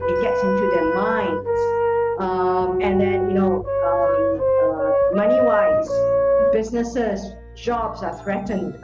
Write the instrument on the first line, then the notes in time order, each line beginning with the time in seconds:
horn
0.00 B4
1.45 A#4
2.19 F#4
3.64 C#5
4.38 C5
4.76 C#5
5.13 D#5
5.86 C#5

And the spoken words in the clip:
It gets into their minds. Um, and then, you know, um, uh, money wise, businesses, jobs are threatened.